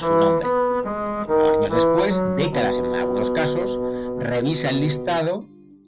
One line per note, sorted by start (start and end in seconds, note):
0.00 0.41 E3
0.41 0.83 B3
0.84 1.26 G#3
1.27 1.68 D#3
1.68 2.08 E3
2.08 2.49 F#3
2.49 5.20 B2